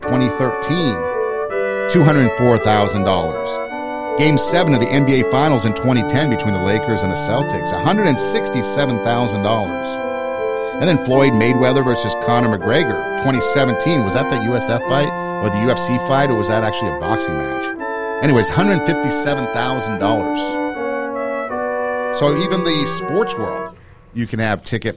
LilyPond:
<<
  \new Staff \with { instrumentName = "trumpet" } { \time 4/4 \tempo 4 = 81 d''2 e''2 | fis''2 e''2 | fis''2 a''4 g''4~ | g''2. a''4~ |
a''4 g''4 f''8 g''4. | a''2. g''4 | a''4 fis''4 g''4 fis''4~ | fis''8 e''8 d''4 cis''2 | }
  \new Staff \with { instrumentName = "horn" } { \time 4/4 a'4 b'8. d''4~ d''16 cis''8 b'8 | cis''4 b'2 a'4~ | a'2. b'4~ | b'4 c''4. b'8 a'4 |
d''4 g'4 c''4 ais'8 c''8~ | c''1 | a'2.~ a'8 b'8 | cis''4 b'2 ais'4 | }
  \new Staff \with { instrumentName = "trombone" } { \time 4/4 fis'2 b'4 a'8 g'8 | fis'8 e'8 d'2 cis'4 | d'1~ | d'4 e'2 f'4~ |
f'4 e'4 f'4. e'8 | f'2. g'4 | e'4 d'4 e'4 d'4 | cis'4 fis'4 g'4 fis'8 e'8 | }
  \new Staff \with { instrumentName = "tuba" } { \time 4/4 d'8 cis'8 b8 a8 g4 a4 | ais4 b8 a8 g4 a4 | d2 f4 g4~ | g4 c'8 b8 a8 c'8 d'8 c'8 |
ais8 a8 ais8 g8 a4 c'4 | f2 f'4 e'4 | cis'4 d'4 cis'4 d'4 | ais4 b4 e4 fis4 | }
>>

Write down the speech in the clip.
2013, $204,000. Game seven of the NBA Finals in 2010 between the Lakers and the Celtics, $167,000. And then Floyd Mayweather versus Conor McGregor, 2017. Was that the USF fight or the UFC fight, or was that actually a boxing match? Anyways, $157,000. So even the sports world, you can have ticket